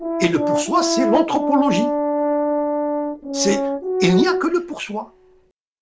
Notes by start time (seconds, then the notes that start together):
0.00 E4
0.33 D4
0.65 E4
1.28 D4
3.22 C#4
3.82 F#4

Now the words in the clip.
Et le pour soi, c'est l'anthropologie. C'est, il n'y a que le pour soi.